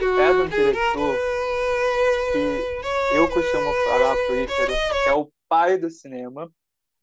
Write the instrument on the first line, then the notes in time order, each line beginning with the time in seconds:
violin
0.00 F#4
0.50 G#4
0.73 A#4
0.97 B4
2.82 C#5
3.29 B4
4.48 C#5
4.69 D#5
4.92 C#5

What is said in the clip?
é de um diretor que eu costumo falar pro Ícaro, que é o pai do cinema.